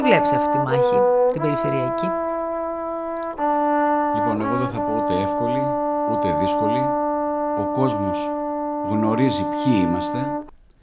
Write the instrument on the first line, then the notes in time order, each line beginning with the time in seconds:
trombone
0.00 D4
0.69 B3
1.36 E4
3.37 D4
4.42 C#4
4.72 D4